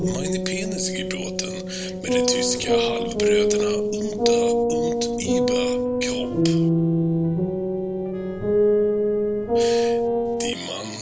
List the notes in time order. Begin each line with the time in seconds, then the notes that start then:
0.00 F#3
2.07 B3
2.67 A#3
3.14 G#3
4.18 A#3
5.27 B3
6.33 E3
7.35 F#3
8.41 G#3
9.47 A#3